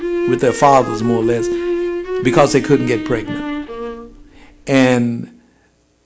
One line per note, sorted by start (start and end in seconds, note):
0.00 0.40 F4
0.40 0.81 A#4
0.81 1.00 G#4
1.00 1.20 F#4
1.22 2.04 F4
2.04 2.24 F#4
2.24 2.44 F4
2.44 3.25 D#4
3.25 3.66 D4
3.67 4.08 A#3